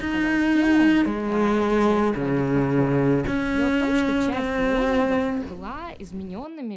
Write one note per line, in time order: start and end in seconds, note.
0.00 1.05 D#4
1.05 2.14 G#3
2.15 3.24 C#3
3.27 4.32 C#4
4.32 5.41 C4